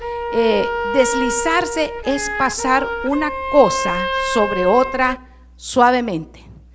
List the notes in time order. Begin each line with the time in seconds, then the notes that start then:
0.00 A#4
2.03 G#4
2.57 A#4
3.11 C5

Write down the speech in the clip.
Eh, deslizarse es pasar una cosa sobre otra suavemente